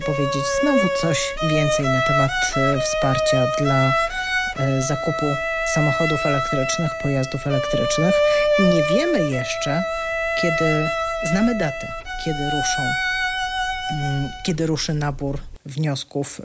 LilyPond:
\new Staff \with { instrumentName = "violin" } { \time 4/4 \tempo 4 = 132 cis''2. dis''4 | e''4 fis''8 e''8 dis''2 | e''4 fis''4 e''2~ | e''1~ |
e''8 d''2.~ d''8~ | d''8 e''2.~ e''8~ | e''2~ e''8 fis''4.~ | fis''1 | }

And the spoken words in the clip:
powiedzieć znowu coś więcej na temat e, wsparcia dla e, zakupu samochodów elektrycznych, pojazdów elektrycznych. Nie wiemy jeszcze, kiedy znamy datę, kiedy ruszą, mm, kiedy ruszy nabór wniosków